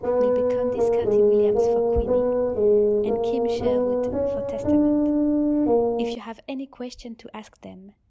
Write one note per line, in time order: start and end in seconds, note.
0.03 0.77 B3
0.77 1.02 A#3
1.05 1.54 G#3
1.54 2.06 A#3
2.07 2.55 B3
2.55 3.06 G#3
3.07 3.59 A#3
3.60 4.11 B3
4.12 4.63 C#4
4.63 5.66 D4
5.66 6.15 A#3